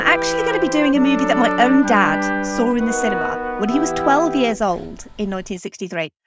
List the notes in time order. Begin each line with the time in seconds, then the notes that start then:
0.00 E3 E4 G4 B4
0.50 C5
0.92 F#3 D4 A4 D5
1.80 G3 G4 B4
2.75 D#3 B3 F#4
3.65 E3 E4 G4